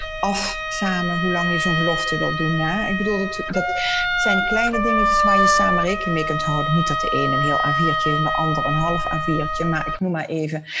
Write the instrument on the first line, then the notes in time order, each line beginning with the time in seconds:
oboe
0.00 D#5
3.53 F5
4.72 D5
5.86 D#5